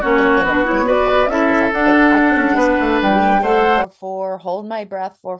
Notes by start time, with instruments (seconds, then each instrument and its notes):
0.00 bassoon A#3, clarinet C#4, oboe F#4, flute C#5
0.42 bassoon B3, flute B4
0.48 clarinet D4
0.64 clarinet E4, flute C#5
0.84 clarinet F#4, oboe B4, flute D5
1.27 bassoon C#4, clarinet E4, oboe A4, flute E5
1.72 clarinet D4, bassoon D4, flute F#5
2.34 bassoon C#4
2.55 bassoon B3, oboe B4
2.80 bassoon A3
3.02 bassoon G3, flute G5
3.41 bassoon A3, clarinet A4, oboe C5, flute F#5